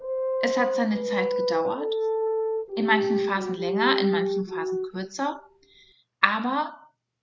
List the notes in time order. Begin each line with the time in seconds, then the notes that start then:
0.00 C5
0.92 B4
1.76 A4
2.68 G4
3.35 F#4
3.56 G4
4.47 F#4